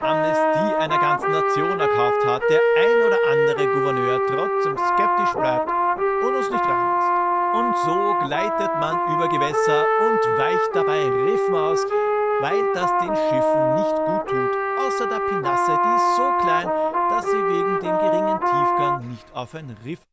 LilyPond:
\new Staff \with { instrumentName = "trombone" } { \time 4/4 \tempo 4 = 101 dis'4. f'8 g'4 gis'4 | ais'2 g'2 | f'4 dis'8 f'8 g'4 f'4~ | f'2 e'4 f'4 |
a'2 g'2 | gis'4 g'8 f'8 dis'2 | g'2 f'2 | dis'8 f'8 g'4 dis'4 f'4 | }